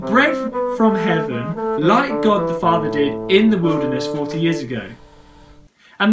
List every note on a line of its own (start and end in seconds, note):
0.00 0.24 C3
0.24 0.50 C4
0.51 0.77 B3
0.77 1.29 A3
1.29 1.55 G#3
1.55 1.80 A3
1.80 2.06 F3
2.07 2.33 D3
2.34 2.60 E3
2.60 3.61 A2
3.61 4.64 D3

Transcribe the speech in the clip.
bread from heaven like God the Father did in the wilderness 40 years ago. And